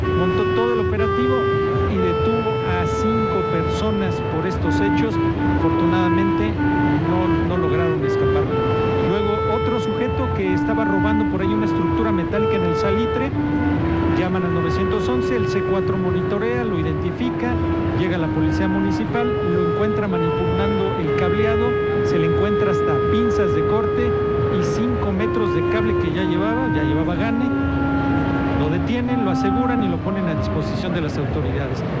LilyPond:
\new Staff \with { instrumentName = "clarinet" } { \time 4/4 \tempo 4 = 62 fis'4 g'4 a'2~ | a'8. d'8 e'16 d'16 e'4 d'8 e'8 fis'16~ | fis'16 g'8 a'2 d'4 e'16~ | e'8. a'4 d'8 e'8 fis'4~ fis'16~ |
fis'4.~ fis'16 e'4 dis'4 gis'16~ | gis'8. a'4 gis'2~ gis'16~ | gis'2 f'4 dis'4 | cis'2 c'4 gis4 | }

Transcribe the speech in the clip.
montó todo el operativo y detuvo a cinco personas por estos hechos. Afortunadamente no, no lograron escapar. Luego otro sujeto que estaba robando por ahí una estructura metálica en el salitre, llaman al 911, el C4 monitorea, lo identifica, llega la policía municipal, lo encuentra manipulando el cableado, se le encuentra hasta pinzas de corte y 5 metros de cable que ya llevaba, ya llevaba gane, lo detienen, lo aseguran y lo ponen a disposición de las autoridades.